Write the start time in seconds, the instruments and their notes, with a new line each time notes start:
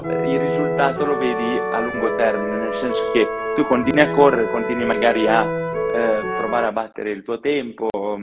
0.00 tuba E3, trombone B3, horn G#4, trumpet E5
0.94 tuba F#3, trombone F#4, horn A4, trumpet D5
1.91 tuba G#3, trombone E4, horn B4
2.87 tuba A3, trumpet C#5
3.37 horn A4
3.82 tuba E3, horn G#4, trumpet B4
4.30 tuba F#3, horn A4
4.76 tuba G#3, horn B4
5.24 tuba E3
5.73 tuba A3, trumpet C#5
6.20 tuba F#3, trombone F#4, horn A4
6.44 trombone E4, horn G#4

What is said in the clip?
il risultato lo vedi a lungo termine, nel senso che tu continui a correre, continui magari a eh, provare a battere il tuo tempo,